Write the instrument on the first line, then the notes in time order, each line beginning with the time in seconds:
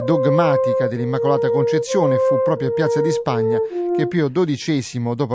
horn
0.00 C5
0.95 A#4
1.87 C5
2.56 A#4
3.26 A4
3.70 F4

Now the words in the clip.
dogmatica dell'Immacolata Concezione. Fu proprio a Piazza di Spagna che Pio XII, dopo